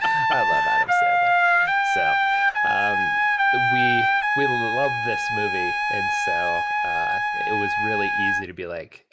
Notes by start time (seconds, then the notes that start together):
0.00 A5
0.87 F5
1.67 G5
2.54 G#5
3.38 G5
4.21 G#5